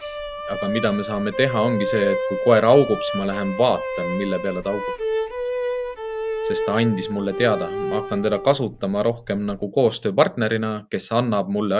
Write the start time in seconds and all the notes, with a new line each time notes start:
0.00 D5
1.31 C5
2.63 D5
3.28 C5
4.65 B4
4.98 A4
5.30 B4
5.95 A4
7.28 G4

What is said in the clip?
aga mida me saame teha, ongi see, et kui koer augub, siis ma lähen vaatan, mille peale ta augub. sest ta andis mulle teada, ma hakkan teda kasutama rohkem nagu koostööpartnerina, kes annab mulle